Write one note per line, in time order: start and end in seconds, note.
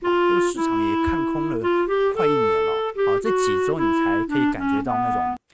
0.02 0.54 F4
0.54 1.61 E4
1.61 1.87 F4
1.87 2.14 G4
2.14 2.94 A4
2.95 3.21 G4
3.21 3.75 F#4
3.75 4.27 E4
4.27 4.54 D4
4.56 4.83 C#4
4.84 5.37 B3